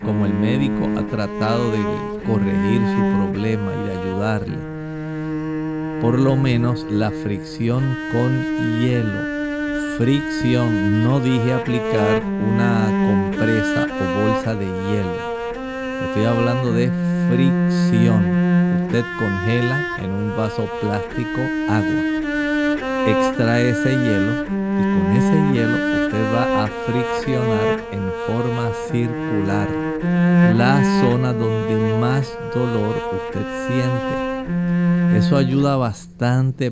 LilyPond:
\new Staff \with { instrumentName = "cello" } { \time 4/4 \tempo 4 = 54 gis,4 gis4 g4 ais4 | dis2. dis'4 | d'4 dis'4 ais8 a8 g4 | d'8 c'8 ais4 c'4 f4~ |
f4 f'4 ais4 dis'4 | d'8 c'8 d'4 g4 d'8 c'8 | ais8 a8 ais4 dis4 f8 g8 | a4 ais4 c'4 f4 | }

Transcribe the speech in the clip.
como el médico ha tratado de corregir su problema y de ayudarle, por lo menos la fricción con hielo. Fricción, no dije aplicar una compresa o bolsa de hielo. Estoy hablando de fricción usted congela en un vaso plástico agua, extrae ese hielo y con ese hielo usted va a friccionar en forma circular la zona donde más dolor usted siente. Eso ayuda bastante